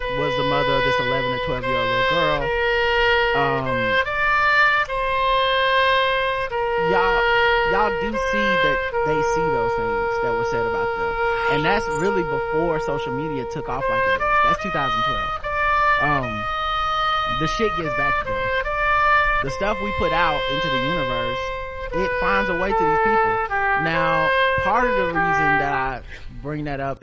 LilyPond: \new Staff \with { instrumentName = "oboe" } { \time 4/4 \tempo 4 = 74 b'2 c''4 ais'4~ | ais'8 c''8 d''4 c''2 | ais'2 c''4 ais'4~ | ais'1~ |
ais'4 c''8 d''8 dis''4 d''4 | dis''2 d''8 c''8 d''4 | c''2. b'4 | a'4 g'8 c''4 b'8 g'4 | }